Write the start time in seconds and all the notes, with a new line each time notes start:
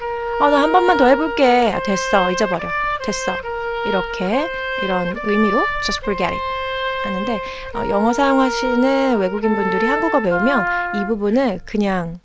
0.00 A#4
1.71 C5
2.58 D5
3.00 C5
3.43 A#4
4.31 C5
5.15 D5
6.02 C5
7.73 A#4
9.41 A4
10.29 F4